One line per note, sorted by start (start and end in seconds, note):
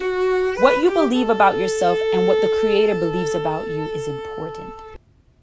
0.00 0.55 F#4
0.55 0.84 B4
0.87 1.13 G4
1.13 4.95 A4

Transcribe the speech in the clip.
What you believe about yourself and what the Creator believes about you is important.